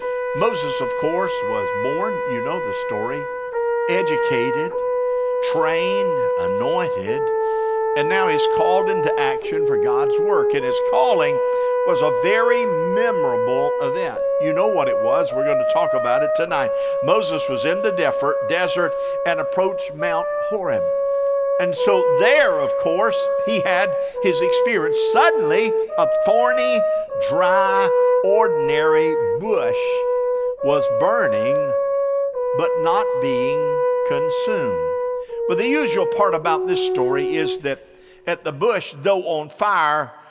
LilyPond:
\new Staff \with { instrumentName = "horn" } { \time 4/4 \tempo 4 = 51 b'2. ais'4 | b'2 a'2 | gis'4 b'2. | cis''4 dis''4 cis''2~ |
cis''4 d''8 cis''4 b'8 cis''4~ | cis''8 b'8 a'4 dis''4 cis''8 b'8 | ais'4 b'4 cis''4. b'8~ | b'2 ais'4 fis'4 | }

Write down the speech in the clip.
Moses, of course, was born, you know the story, educated, trained, anointed, and now he's called into action for God's work. And his calling was a very memorable event. You know what it was. We're going to talk about it tonight. Moses was in the desert and approached Mount Horeb. And so, there, of course, he had his experience. Suddenly, a thorny, dry, ordinary bush was burning, but not being consumed. But the usual part about this story is that at the bush, though on fire,